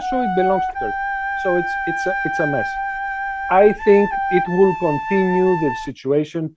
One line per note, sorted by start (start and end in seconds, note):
0.00 0.71 F#5
0.74 3.77 G5
3.77 4.11 A5
4.11 4.44 G5
4.44 5.87 A5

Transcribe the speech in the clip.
so it belongs to Turkey. So it's it's a it's a mess. I think it will continue the situation